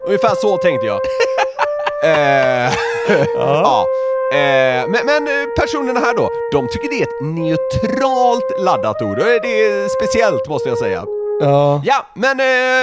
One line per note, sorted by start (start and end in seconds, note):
0.00 1.56 C5
1.56 2.61 D5
2.63 3.67 A#4
3.67 4.71 C5
4.71 7.34 A#4
7.36 8.92 C5
8.92 9.43 D#5
9.43 10.48 C5
10.48 11.01 A#4
11.03 11.56 G#4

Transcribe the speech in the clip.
Ungefär så tänkte jag. eh, ja. Eh, men, men eh, personerna här då, de tycker det är ett neutralt laddat ord. Eh, Det är speciellt måste jag säga. Ja. Ja, men eh,